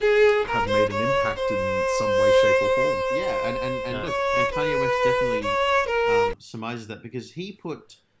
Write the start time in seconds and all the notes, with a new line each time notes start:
0.00 G#4
0.47 A#4
0.67 C5
0.90 C#5
1.36 C5
4.07 C#5
4.51 B4
5.42 C#5
5.86 A#4